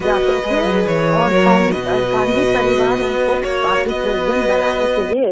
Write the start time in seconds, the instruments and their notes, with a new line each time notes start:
0.00 cello B3, viola F#4, violin B4 D#5
0.21 cello A#3
0.43 cello G#3, viola G#4
0.64 cello F#3
0.87 cello E3, violin C#5
1.25 cello F#3, viola F#4, violin A#4
1.71 cello B2, violin B4 D#5
2.99 cello B3
3.43 cello A#3, violin C#5
3.86 cello B3, violin B4 D#5